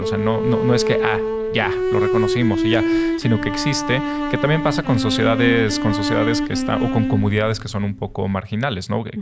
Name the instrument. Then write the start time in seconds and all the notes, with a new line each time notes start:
viola
0.00 A3
1.61 F#4
2.40 E4
3.21 D4
4.84 C4
5.68 D4
6.49 C4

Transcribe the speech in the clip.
O sea, no, no, no es que, ah, ya, lo reconocimos y ya, sino que existe, que también pasa con sociedades, con sociedades que están, o con comunidades que son un poco marginales, ¿no?